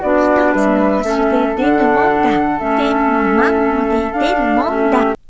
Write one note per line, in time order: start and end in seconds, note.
0.00 0.54 B3
0.00 1.03 D4
0.00 0.52 F#4
0.00 0.53 D5
0.52 1.03 G3
0.52 1.03 B4
0.52 1.56 E5
1.03 1.55 A3
1.03 1.55 C#4
1.03 4.90 A4
1.56 2.60 D3
1.56 2.59 D4
1.56 2.59 F#5
2.59 4.13 A3
2.59 4.13 C#4
2.59 4.12 E5
4.12 4.65 D4
4.12 4.62 F5
4.62 5.15 A3
4.62 5.15 C#4
4.62 5.14 E5
4.90 5.15 G4